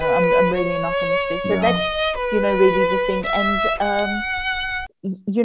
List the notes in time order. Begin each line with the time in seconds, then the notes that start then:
0.00 B4
0.54 C#5
1.62 D#5
2.14 B4
3.23 E5
3.80 F#5